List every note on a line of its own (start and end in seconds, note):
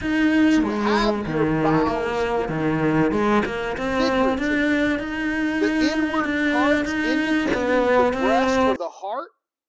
0.01 0.62 D#4
0.62 1.25 G#3
1.26 1.87 D#3
1.87 2.49 A#3
2.49 3.11 D#3
3.11 3.42 G#3
3.45 3.76 A#3
3.77 4.38 C4
4.38 4.99 D4
4.99 6.24 D#4
6.24 6.85 D4
6.85 7.47 D#4
7.53 8.13 B3
8.13 8.75 C4